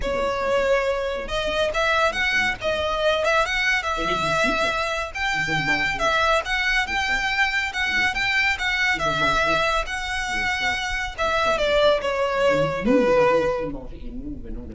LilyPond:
\new Staff \with { instrumentName = "violin" } { \time 4/4 \tempo 4 = 140 cis''2. dis''4 | e''4 fis''4 dis''4. e''8 | fis''4 e''2. | g''2 e''4 fis''4 |
g''2 fis''4 g''4 | fis''4 e''2 fis''4~ | fis''2 e''4 d''4 | cis''2 b'2 | }